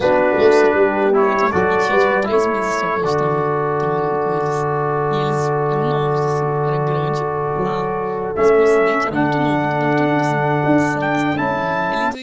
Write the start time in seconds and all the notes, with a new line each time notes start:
0.00 B3 D4 F#4 B4
0.38 A3
0.74 G3 G4
1.13 E4 C#5
1.51 F#3 F#4 A4 D5
1.89 G3 B4
2.24 A3 E4
2.30 A4 C#5
3.03 D3 F#4 D5
7.56 F#3
8.35 A3 C#4 E5
9.10 D3 D4 F#5
10.64 D4
11.01 G5
11.37 C#4 E4 A5